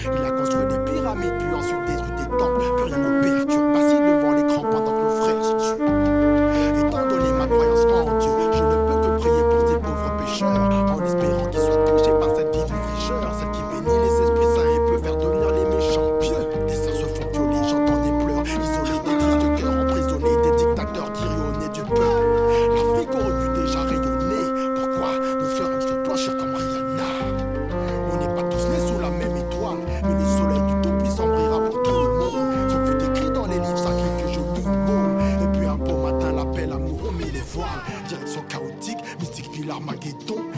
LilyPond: \new Staff \with { instrumentName = "bassoon" } { \time 4/4 \tempo 4 = 52 c'4 f'4 b8 cis'8 d'4 | a4 d'4 c'8 ais8 a4 | ais8 gis8 g8 f8 dis4 gis4 | ais4 dis2 d'4 |
dis'8 d'8 c'8 ais8 gis4 ais4 | c'1 | f2 g4 a8 b8 | c'4 f4 g4 c4 | }